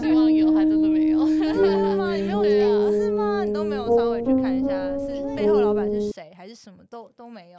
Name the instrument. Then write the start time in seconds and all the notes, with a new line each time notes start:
tuba
0.00 D#4
1.54 G3
2.31 G#3
3.86 A#3
4.25 C4
4.62 C#4
5.38 G#3